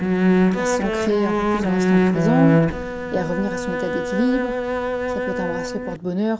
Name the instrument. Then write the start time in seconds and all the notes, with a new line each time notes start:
cello
0.00 F#3
0.53 B3
0.82 A3
1.09 G#3
1.64 F#3
2.14 E3
2.71 B3